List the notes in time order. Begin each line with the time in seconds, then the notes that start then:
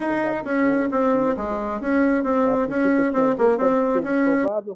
0.00 D#4
0.44 C#4
0.91 C4
1.37 G#3
1.80 C#4
2.23 C4
2.69 C#4
3.12 C4
3.38 A#3
3.57 C4
4.03 C#4